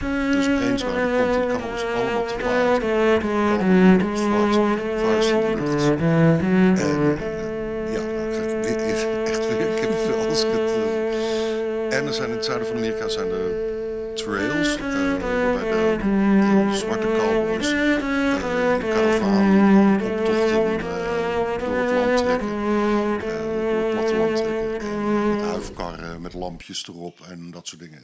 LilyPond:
\new Staff \with { instrumentName = "cello" } { \time 4/4 \tempo 4 = 75 cis'4 b4 ais4 b8 a8 | gis8 fis8 gis4 a4 d8 e8 | fis8 d8 a2.~ | a1~ |
a2 d'8 cis'8 b8 a8 | g4 a4 d'8 cis'8 b8 a8 | g4 a4 ais4 b4 | gis4 a2 gis4 | }